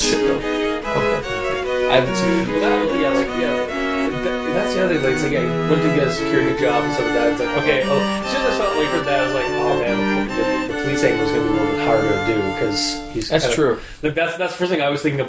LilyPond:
<<
  \new Staff \with { instrumentName = "violin" } { \time 4/4 \tempo 4 = 146 gis'4 dis''4 e''4 fis''8 e''16 f''16 | dis''4 cis''4 b'4 cis''4 | dis''4 e''4 dis''2 | fis''4 e''2. |
fis''2 g''4 ais''4 | a''4 ais''4 a''2 | g''4 a''4 fis''2 | f''1 | }
  \new Staff \with { instrumentName = "violin" } { \time 4/4 dis'4 gis'4 b'4 cis''4 | b'4 ais'4 gis'4 fis'4~ | fis'1~ | fis'4 gis'2 a'4~ |
a'2 ais'8 c''8 d''4 | dis''4 d''2~ d''8 c''8 | ais'4 c''4 a'2~ | a'1 | }
  \new Staff \with { instrumentName = "viola" } { \time 4/4 b8 cis'8 dis'4 gis'4 fis'4~ | fis'4. e'8 dis'4 cis'4 | b4 cis'4 b2~ | b2. e'4 |
d'2. g'4~ | g'2. fis'4 | d'4 dis'4 d'2~ | d'1 | }
  \new Staff \with { instrumentName = "cello" } { \time 4/4 gis8 ais8 b8 ais8 gis4 ais4 | b4 fis4 gis4 ais4 | b4 ais4 b2 | dis4 e2 cis4 |
d4 d'4 ais8 a8 g4 | c'4 ais8 c'8 d'4 d4 | g4 c'4 d'4 d4~ | d1 | }
>>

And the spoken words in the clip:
shit though? Okay, yeah. I haven't seen it. Well, that yeah, like yeah. That, that's the other thing. Like, it's like, yeah, he went to get a security job and stuff like that. It's like, okay, oh, as soon as I saw, like, heard that, I was like, oh man, the, pol- the, the police angle is going to be a little bit harder to do because he's. That's kinda- true. Like, that's that's the first thing I was thinking of.